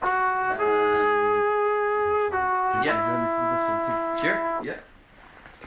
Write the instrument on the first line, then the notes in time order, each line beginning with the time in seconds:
trombone
0.02 F#4
0.59 G#4
2.32 F#4
2.88 E4